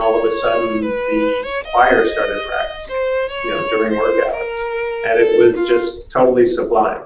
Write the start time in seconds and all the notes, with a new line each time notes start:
0.00 C#5
0.82 B4
1.43 C#5
1.64 D#5
2.88 C5
3.28 C#5
3.89 C5
4.32 A#4
5.12 A4
5.55 F4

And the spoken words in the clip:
all of a sudden the choir started practicing, you know, during work hours, and it was just totally sublime.